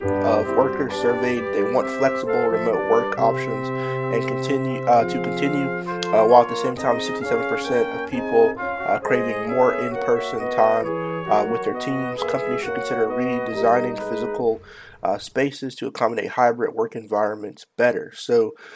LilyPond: <<
  \new Staff \with { instrumentName = "trumpet" } { \time 4/4 \tempo 4 = 133 g'2 d''2 | e''4 f''8 e''8 d''4 e''4~ | e''2. f''4~ | f''4 c''4 cis''4 dis''4 |
f''4 g''4 gis''4 f''4 | dis''4 e''4 fis''8 e''8 dis''4 | cis''2 dis''4 e''4 | fis''4 dis''2 b'4 | }
  \new Staff \with { instrumentName = "horn" } { \time 4/4 d'4 e'8 fis'8 g'4 b'4 | c''2 b'4 g'4~ | g'2. gis'4~ | gis'4 a'4 ais'4 gis'4~ |
gis'4 ais'4 gis'4 cis''4 | c''4 cis''2 b'4~ | b'4 ais'4 b'2 | cis''4 b'4 ais'4 gis'4 | }
  \new Staff \with { instrumentName = "trombone" } { \time 4/4 b4 c'4 d'4 g'4~ | g'4 a'4 d'4 c'4~ | c'1~ | c'4 f'2 dis'4 |
cis'2 dis'4 f'8 fis'8 | gis'2 fis'2 | gis'4 fis'2 gis'4 | fis'2 dis'2 | }
  \new Staff \with { instrumentName = "tuba" } { \time 4/4 g,4 g4 b4 g4 | c'4 a8 f8 g4 c4~ | c2. f4~ | f2 ais4 c'4 |
cis'4 ais4 c'4 cis'4 | gis4 cis'8 b8 ais4 b4 | e4 fis4 b4 ais8 gis8 | ais4 b4 g4 gis4 | }
>>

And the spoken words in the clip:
of workers surveyed they want flexible remote work options and continue uh, to continue uh, while at the same time 67% of people uh, craving more in-person time uh, with their teams companies should consider redesigning physical uh, spaces to accommodate hybrid work environments better so